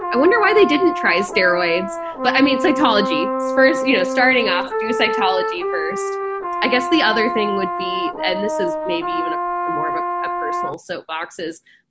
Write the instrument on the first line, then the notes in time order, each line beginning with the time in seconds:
trombone
0.00 F4
1.31 E4
2.15 C4
4.70 A4
5.60 G4
6.42 F4
8.16 D#4
9.01 F4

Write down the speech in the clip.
I wonder why they didn't try steroids. But I mean, cytology first. You know, starting off, do cytology first. I guess the other thing would be, and this is maybe even a, a more of a, a personal soapbox, is